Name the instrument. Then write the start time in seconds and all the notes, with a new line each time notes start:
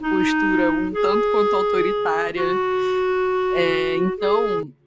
clarinet
0.00 D#4
0.92 G#4
2.34 F#4
4.17 G#4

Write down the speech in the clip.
postura um tanto quanto autoritária. É, então,